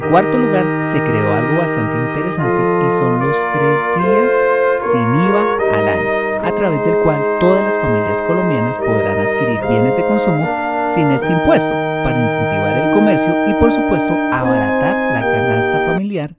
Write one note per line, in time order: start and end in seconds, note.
0.00 2.41 D#3
0.00 2.38 G4
0.00 2.39 A#4
0.00 3.20 D#5
2.38 3.18 F3
2.38 5.58 F4
2.38 3.21 A4
3.18 3.98 A#3
3.18 4.00 A#4
3.18 3.99 D5
3.99 4.81 A3
3.99 4.79 C5
3.99 4.80 C5
4.80 5.23 A#3
4.80 6.40 A#4
4.80 5.58 C#5
5.23 5.58 G#3
5.58 6.38 G3
5.58 10.40 D#4
5.58 6.39 D#5
6.40 8.78 G#3
6.40 8.78 G#4
6.40 8.81 C5
8.78 9.58 G3
8.78 9.58 A#4
8.78 9.61 D#5
9.58 10.40 G#3
9.58 10.38 C5
9.58 11.21 F5
10.40 11.20 A#3
10.40 11.21 D4
10.40 14.37 A#4
11.20 12.80 D#3
11.20 15.98 D#4
11.20 14.41 G5
12.81 13.56 D#4
13.56 14.36 D4
14.37 15.20 C4
14.37 15.17 C5
14.43 15.20 G#5
15.20 15.98 A#3
15.20 15.98 G4
15.20 15.98 G5